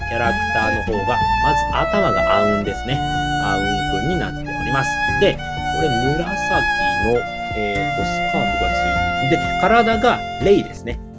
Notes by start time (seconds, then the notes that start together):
0.00 G#5
0.92 A5
1.75 E5
2.63 F#5
4.45 G#5
5.38 F#5
6.26 G#5
7.15 F5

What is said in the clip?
キャラクターの方が、まず頭がアウンですね。アウンくんになっております。で、これ紫の、えーと、スカーフがついていて、で、体がレイですね。